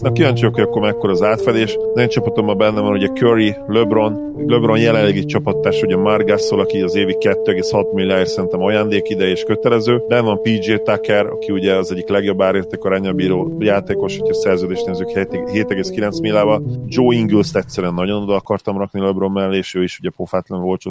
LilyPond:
\new Staff \with { instrumentName = "tuba" } { \time 4/4 \tempo 4 = 110 ais,4 ais4 a8 g8 a4 | ais4 c'4 cis'4 d'4 | d2 a2~ | a1~ |
a1~ | a1 | d8 e8 fis8 g8 a4 ais4 | b4 fis8 e8 d8 b,8 e4 | }